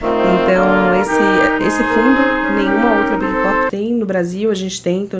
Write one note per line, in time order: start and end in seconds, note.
0.00 0.53 D#3
0.00 0.53 A3
0.00 0.52 C4
0.00 0.53 F4
0.52 1.06 D3
0.52 1.05 A#3
0.52 1.05 F4
0.52 1.59 A#4
1.05 1.58 D#3
1.05 3.69 D#4
1.05 1.59 G4
1.58 1.85 G#3
1.58 2.64 G#4
1.58 2.65 C5
1.88 2.13 A#3
2.13 2.40 C4
2.41 3.19 C#4
2.64 3.17 G4
2.64 3.20 A#4
3.19 3.69 C4
3.19 3.69 A4
3.19 3.69 C5